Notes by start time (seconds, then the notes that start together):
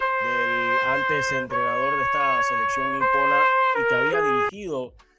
0.00 C5
1.50 C#5
3.00 C5
3.74 A#4
4.12 G#4